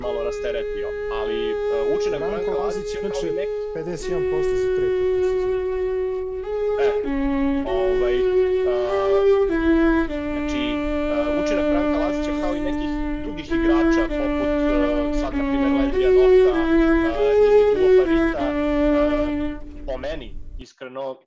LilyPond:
\new Staff \with { instrumentName = "viola" } { \time 4/4 \tempo 4 = 98 gis'1~ | gis'2~ gis'8 fis'4.~ | fis'2~ fis'8 gis'4 cis'8~ | cis'8 fis'2 g'4 e'8~ |
e'8 d'2.~ d'8~ | d'2 e'4 d'4~ | d'4 cis'4 fis'4 e'4 | gis'4 fis'8 e'8 d'2 | }